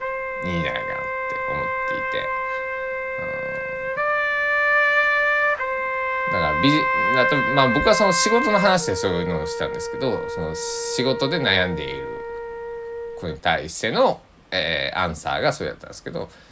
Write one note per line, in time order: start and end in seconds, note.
0.00 3.96 C5
3.96 5.56 D5
5.59 8.77 C5
8.77 13.37 A#4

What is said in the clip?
いいんじゃないかなって思っていてだからビジだとまあ僕はその仕事の話でそういうのをしたんですけどその仕事で悩んでいる子に対しての、えー、アンサーがそうやったんですけど